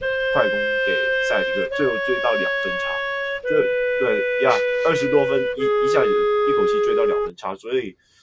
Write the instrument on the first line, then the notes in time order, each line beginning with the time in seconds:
clarinet
0.01 C5
1.70 C#5
3.43 B4
5.57 G#4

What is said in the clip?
快攻给塞尔提克，最后追到两分差。就对呀，二十多分一一下子一口气追到两分差，所以